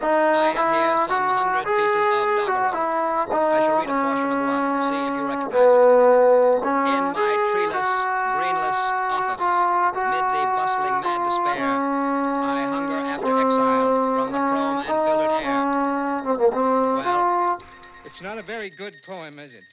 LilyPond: \new Staff \with { instrumentName = "trombone" } { \time 4/4 \tempo 4 = 109 dis'4 e'4 fis'4 gis'4~ | gis'8 fis'8 e'4 dis'4 cis'4~ | cis'2 b2 | cis'4 gis'4 fis'2~ |
fis'4 f'4 fis'2 | f'4 cis'2. | c'2 cis'4 dis'4 | cis'4. c'16 ais16 c'4 f'4 | }